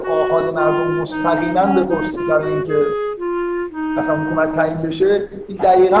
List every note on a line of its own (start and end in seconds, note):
0.00 0.53 F#4
0.53 1.06 F4
1.07 1.58 D#4
1.58 1.84 C#4
1.86 2.12 D#4
2.13 2.39 F4
2.39 2.65 F#4
2.65 3.17 G#4
3.17 3.70 F4
3.70 4.76 D#4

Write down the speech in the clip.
آهاد مردم مستقیما بپرسید برای اینکه مثلا حکومت تعیین بشه این دقیقا